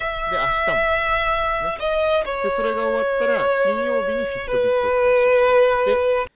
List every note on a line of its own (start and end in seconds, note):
0.00 1.78 E5
1.79 2.24 D#5
2.25 4.47 C#5
4.47 6.26 B4